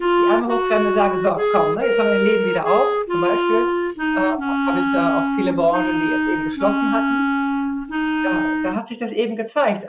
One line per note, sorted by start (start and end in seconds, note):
0.00 0.43 F4
0.46 1.33 F#4
1.34 1.78 G#4
1.78 2.62 A#4
2.62 3.06 G#4
3.06 3.94 F4
3.95 4.37 D#4
4.37 5.68 C#4
5.70 6.55 D#4
6.55 7.87 C#4
7.88 8.76 D#4